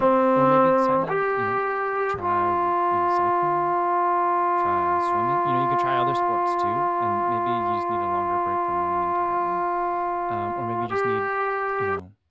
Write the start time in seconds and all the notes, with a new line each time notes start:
0.00 C4
1.08 G4
2.18 F4
10.90 G4